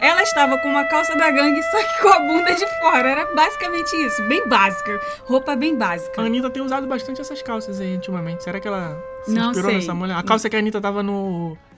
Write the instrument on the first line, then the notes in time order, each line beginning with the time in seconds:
trumpet
0.00 E5
2.06 F5
2.60 E5
3.12 D5
5.18 C5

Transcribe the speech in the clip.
Ela estava com uma calça da gangue, só que com a bunda de fora. Era basicamente isso. Bem básica. Roupa bem básica. A Anitta tem usado bastante essas calças aí ultimamente. Será que ela se Não inspirou sei. nessa mulher? A calça que a Anitta tava no.